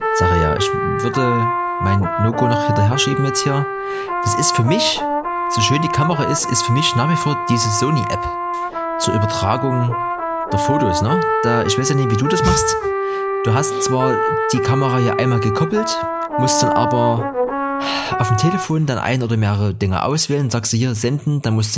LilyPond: \new Staff \with { instrumentName = "trombone" } { \time 4/4 \tempo 4 = 103 a'4 g'4 f'4. e'8 | d'4 g'2 f'4 | dis'8 d'8 f'4. e'8 f'4~ | f'2. e'4~ |
e'4 f'8 e'8 d'4 a'4 | g'4 a'4 g'2 | a'4 g'2 e'4 | d'4. cis'16 b16 cis'4 fis'4 | }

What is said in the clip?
Sache. Ja, ich würde mein No-Go noch hinterher schieben jetzt hier. Das ist für mich, so schön die Kamera ist, ist für mich nach wie vor diese Sony-App zur Übertragung der Fotos. Ne? Da, ich weiß ja nicht, wie du das machst. Du hast zwar die Kamera hier einmal gekoppelt, musst dann aber auf dem Telefon dann ein oder mehrere Dinge auswählen, sagst du hier senden, dann musst